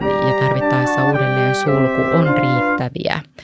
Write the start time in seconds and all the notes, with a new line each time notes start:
0.00 G3 G4 D5 A#5
0.58 D4 A5
0.85 F#4
1.13 G3 G4 G5
1.64 C5 E5
1.70 C4
2.23 D4 F4 F5
2.52 B4